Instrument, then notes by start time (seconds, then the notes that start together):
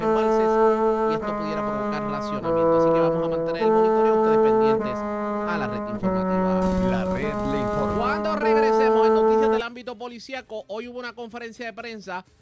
bassoon
0.00 A3
1.20 G#3
2.41 E3
3.58 A3
4.77 G#3
6.02 F#3
7.21 G#3
8.39 A3